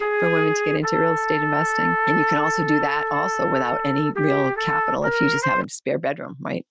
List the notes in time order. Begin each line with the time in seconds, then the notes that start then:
0.00 G#4
0.83 A4
4.15 G4
4.56 A4
5.02 A#4
5.42 C5